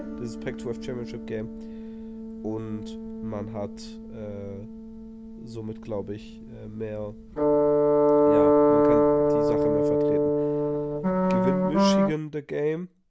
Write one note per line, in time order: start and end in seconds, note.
0.00 7.32 A3
7.35 11.01 D3
11.02 11.72 F#3
11.72 12.09 G3